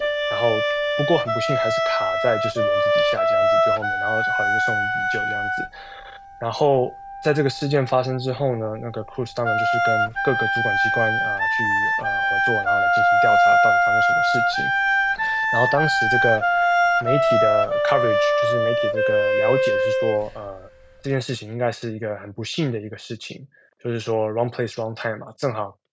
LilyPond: \new Staff \with { instrumentName = "clarinet" } { \time 4/4 \tempo 4 = 95 d''2 e''2 | d''4 e''4 fis''2~ | fis''4 g''2.~ | g''2. f''4 |
g''2 a''4 g''4 | f''2. g''4 | a''4 g''4 f''4 e''4 | d''2 c''2 | }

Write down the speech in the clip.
然后不过很不幸还是卡在就是轮子底下这样子最后面，然后后来就送医急救这样子。然后在这个事件发生之后呢，那个 Cruise 当然就是跟各个主管机关啊、去呃合作，然后来进行调查，到底发生什么事情。然后当时这个。媒体的 coverage 就是媒体这个了解是说，呃，这件事情应该是一个很不幸的一个事情，就是说 wrong place wrong time 嘛，正好